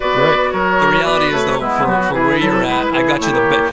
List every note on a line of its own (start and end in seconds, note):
0.00 0.53 B3
0.00 1.59 F#4
0.00 0.50 B4
0.00 0.51 D5
0.51 1.03 F#3
0.51 1.05 A#4
0.51 1.03 C#5
1.03 1.30 B3
1.03 1.58 B4
1.03 1.30 D5
1.31 1.58 A3
1.31 1.59 C#5
1.59 1.86 G#3
1.59 2.11 B3
1.59 1.86 E4
1.59 3.17 B4
1.86 2.12 F#3
1.86 2.14 F#4
2.11 2.39 E3
2.11 3.71 E4
2.11 2.39 G#4
2.39 2.67 F#3
2.39 2.66 A4
2.67 2.90 G#3
2.67 2.93 B4
2.90 3.16 E3
2.90 3.19 G#4
3.17 3.31 A3
3.17 3.71 G4
3.17 3.70 C#5
3.31 3.71 A#3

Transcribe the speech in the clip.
right. The reality is, though, for for where you're at, I got you the best.